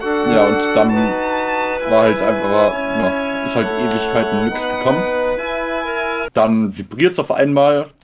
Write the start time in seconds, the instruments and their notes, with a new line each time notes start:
0.00 bassoon D4, trombone F#4, clarinet A4, violin F#5
0.88 bassoon D#4, clarinet B4, violin A5
1.79 bassoon E4, trombone E4, violin G#5
2.70 bassoon C#4, clarinet C#5
3.60 bassoon A3, violin F#5
4.49 bassoon B3, trombone D#4, clarinet B4
5.37 bassoon E4, trombone E4, violin G#5
5.84 clarinet A#4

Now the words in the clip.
ja, und dann war halt einfach, war, ja, ist halt Ewigkeiten nix gekommen. Dann vibriert es auf einmal.